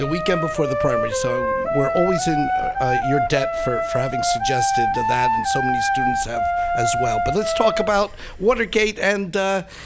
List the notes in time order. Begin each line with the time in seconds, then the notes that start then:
0.00 D#5
0.55 D5
1.10 C5
1.65 E5
2.18 F#5
2.74 G5
3.01 F5
3.30 E5
4.11 F5
4.39 G5
4.93 A5
5.44 G5
6.32 F5
7.36 E5